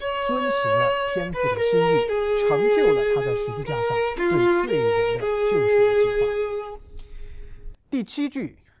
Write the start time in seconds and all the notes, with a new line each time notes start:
0.00 C#5
1.33 B4
1.57 A#4
2.09 G#4
3.65 A#4
4.18 F4
4.67 A#4
5.20 G#4